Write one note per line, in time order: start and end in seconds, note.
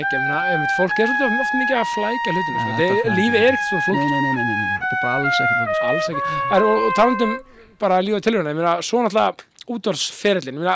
0.00 0.88 G5
0.88 1.74 G#5
1.74 3.05 A#5
3.06 3.93 G#5
3.93 4.35 A#5
4.35 4.79 G#5
4.80 5.24 F#5
5.24 5.66 F5
5.66 6.10 D#5
6.12 6.56 C#5
6.56 7.43 C5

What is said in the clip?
ég meina, ég veit, fólk er svolítið oft mikið að flækja hlutinu, sko. Ja, Þetta er- lífið er ekkert svona flókið, nei, nei, nei, nei, nei, þetta er bara alls ekkert flóki sko. alls ekki er, og, og talandum bara lífið tilhöruna, ég meina, svo náttúrulega útvarsferillin,